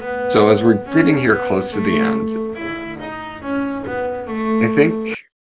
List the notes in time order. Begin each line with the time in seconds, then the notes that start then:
0.00 B3
0.86 C#4
1.29 B3
1.72 A3
2.55 E4
2.99 D#4
3.41 C#4
3.86 B3
4.27 A3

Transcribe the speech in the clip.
So as we're getting here close to the end, uh, I think